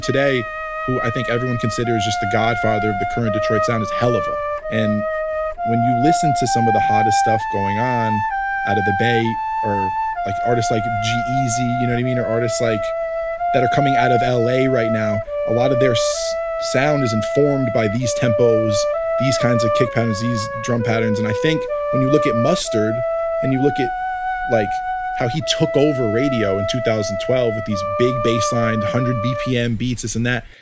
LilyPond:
\new Staff \with { instrumentName = "flute" } { \time 4/4 \tempo 4 = 65 dis''2 f''4. dis''8 | d''4 dis''4 f''4 g''4 | a''4 g''4 a''4 f''4~ | f''4 e''4. f''4 e''8~ |
e''8 d''4 e''2 d''8~ | d''8 e''8 d''8 cis''4 b'4 d''8~ | d''8 e''4 fis''2 e''8~ | e''2 d''2 | }